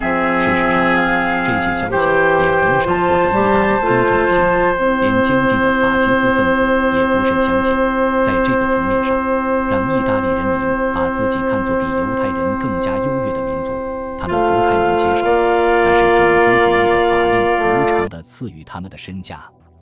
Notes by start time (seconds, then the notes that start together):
0.00 F3 C4 G#4 E5
0.95 F5
1.89 E3 G4 C5 G5
2.84 F3 F4 A5
3.31 G3 G4
3.80 A3 F4
4.29 F3
4.75 C4 E4 G5
14.26 A3 F4 F5
15.23 A#3 D5
17.58 A3